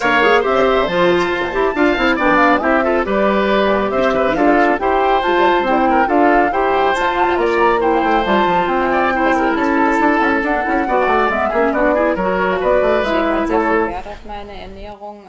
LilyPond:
<<
  \new Staff \with { instrumentName = "flute" } { \time 4/4 \tempo 4 = 138 f''4 e''4 a''2~ | a''4 g''8 f''8 e''4 d''4~ | d''4 e''4 f''4 g''4 | a''4 g''4 f''4 g''4 |
a''4 ais''4 g''4 a''4 | g''2 a''2 | fis''2 e''4 d''4 | cis''4 d''4 e''4 cis''4 | }
  \new Staff \with { instrumentName = "oboe" } { \time 4/4 cis''4 c''2. | f''4 d''4 g'8 a'8 b'4~ | b'4 c''8 b'8 a'4 c''4~ | c''4. ais'8 a'4 c''4~ |
c''4 d''4 c''2~ | c''8 d''8 c''8 ais'8 a'2~ | a'4 d''4. gis'8 fis'8 gis'8 | ais'4 b'2 a'4 | }
  \new Staff \with { instrumentName = "clarinet" } { \time 4/4 ais'8 gis'8 g'4 f'4. g'8 | f'8 e'8 d'4 e'8 f'8 g'4~ | g'2 f'4 g'4 | f'4 e'4 f'4 g'4 |
f'2 e'4 f'4~ | f'4 e'2. | d'8 e'8 fis'4 b8 cis'8 d'8 e'8 | fis'2 e'2 | }
  \new Staff \with { instrumentName = "bassoon" } { \time 4/4 ais4 c'4 f4 f'8 e'8 | d'8 c'8 b4 c'4 g4~ | g4 c'4 d'4 e'4 | f'4 c'4 d'4 e'4 |
f'4 ais4. a8 g8 f8 | c'2 cis'4 d'8 cis'8 | d'8 cis'8 b8 a8 gis8 ais8 b4 | fis4 b8 a8 gis4 a4 | }
>>